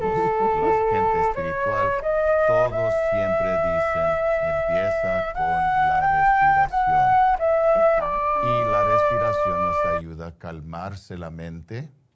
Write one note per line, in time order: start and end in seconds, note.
0.00 1.33 A4
1.35 2.01 C#5
2.01 2.68 D#5
2.70 5.34 E5
5.34 6.00 F#5
6.00 6.67 G5
6.70 7.37 F#5
7.38 8.00 E5
8.00 10.00 D5